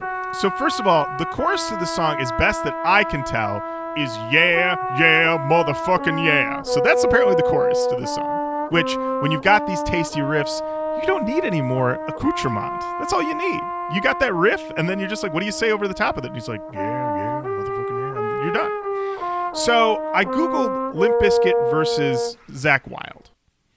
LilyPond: \new Staff \with { instrumentName = "trombone" } { \time 4/4 \tempo 4 = 86 fis'2 e'2~ | e'2~ e'8 fis'4 e'8~ | e'8 cis'4 b2 d'8~ | d'8 c'4 d'4 dis'4.~ |
dis'4. f'2~ f'8~ | f'8 dis'2.~ dis'8 | d'4 g'4 gis'4 g'8 f'8 | dis'4 c'4 ais2 | }